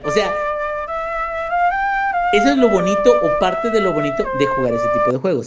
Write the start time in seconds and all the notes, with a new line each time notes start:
0.02 D5
0.87 E5
1.50 F5
1.70 G5
2.13 F5
2.56 E5
2.76 D5
3.40 E5
4.24 C5
4.69 D5